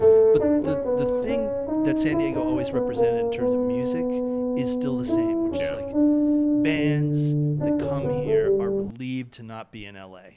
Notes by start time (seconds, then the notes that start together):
0.00 A3
0.40 D4
0.64 C#4
0.84 B3
1.27 C#4
1.67 D#4
2.12 E4
2.34 D#4
2.54 C#4
2.73 B3
2.96 A#3
3.37 B3
5.08 E4
5.51 C#4
5.93 D4
6.75 D3
7.60 D4
7.82 C#4
8.03 B3
8.26 A3
8.44 G3